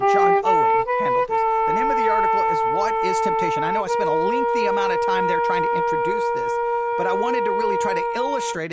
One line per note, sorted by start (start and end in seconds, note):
0.00 0.42 G4
0.42 0.84 A4
0.84 1.27 B4
1.28 3.85 A4
3.85 8.57 A#4